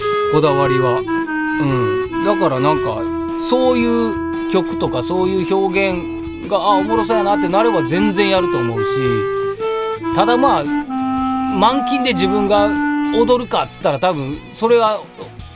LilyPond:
\new Staff \with { instrumentName = "clarinet" } { \time 4/4 \tempo 4 = 144 gis'4 fis'4. e'8 dis'4 | fis'4 e'4 fis'4 e'4~ | e'1~ | e'1 |
d'8 e'8 f'8 d'8 e'4 d'8 e'8 | f'4 g'2 a'4 | e'4. d'8 c'2 | b4 c'4 d'2 | }